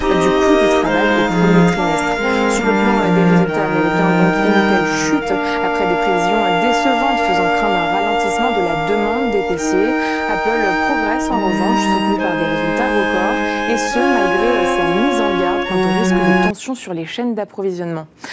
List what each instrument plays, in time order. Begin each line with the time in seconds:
0.00 cello C4, saxophone D#4, clarinet G4, violin D#5
0.44 cello A#3
0.85 cello G#3, clarinet C5, violin F5
1.29 cello F3, clarinet G#4
1.74 cello A#3, saxophone D4, clarinet A#4
2.17 cello G#3, saxophone C4
2.60 cello G3, saxophone D4
3.03 cello F3
3.46 cello D#3, saxophone D#4, violin G5
3.92 cello F3
4.33 cello G3
4.79 cello D#3
5.21 cello A#3, saxophone D4, violin F5
9.55 saxophone D#4, cello D#4, violin G5
11.30 cello G3, violin A#5
12.17 cello G#3, clarinet C5, violin G#5
13.90 cello C#4, saxophone F4, clarinet C#5
14.35 cello C4
14.78 cello C#4
15.64 cello F#3, saxophone F#4, violin A#5
16.07 saxophone F4, violin G#5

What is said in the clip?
du coût du travail au trimestre. Sur le plan euh, des résultats américains, donc Intel chute après des prévisions décevantes faisant craindre un ralentissement de la demande des PC. Apple progresse en revanche, soutenu par des résultats records, et ce malgré euh, sa mise en garde quant au risque de tension sur les chaînes d'approvisionnement.